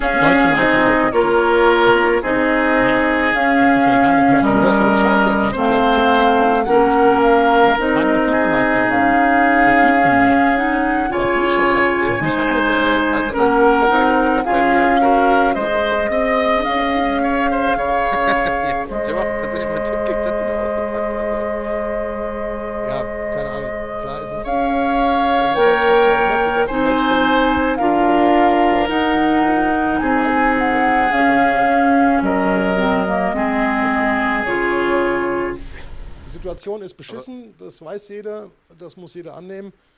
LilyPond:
<<
  \new Staff \with { instrumentName = "flute" } { \time 4/4 \tempo 4 = 54 f''8 dis''8 cis''4 dis''4 f''4 | dis''4 f''4 fis''8 f''8 dis''4 | f''4. fis''8 gis''2 | fis''4 f''4 dis''4 f''4~ |
f''4 dis''2.~ | dis''2 f''4 g''4 | gis''4 f''4 fis''4 gis''8 fis''8 | f''4 dis''2 cis''4 | }
  \new Staff \with { instrumentName = "oboe" } { \time 4/4 gis'4 ais'4 gis'2 | ais'4 c''4 ais'4. gis'8~ | gis'2 cis''4 c''4 | ais'4 gis'8 ais'8 c''8 dis''4 cis''16 c''16 |
cis''4 c''2.~ | c''2 cis''2 | c''4 ais'2 gis'4~ | gis'4 ais'4 gis'2 | }
  \new Staff \with { instrumentName = "clarinet" } { \time 4/4 cis'8 dis'8 f'4 dis'4 cis'4~ | cis'4 c'4 cis'4 dis'4~ | dis'4 cis'8 dis'8 f'4 dis'4 | cis'8 dis'8 f'8 fis'8 gis'2~ |
gis'1~ | gis'2. ais'4 | dis'4 f'4 dis'2 | cis'4. c'16 ais16 c'4 f'4 | }
  \new Staff \with { instrumentName = "bassoon" } { \time 4/4 cis'8 c'8 ais4 c'4 cis'4 | g4 a4 ais4 c'4 | cis'2 cis4 gis4 | ais8 c'8 cis'4 gis8 c'8 cis'4 |
cis4 gis2.~ | gis2 cis'4 ais4 | c'4 d'4 dis'4 c'4 | cis'4 fis4 gis4 cis4 | }
>>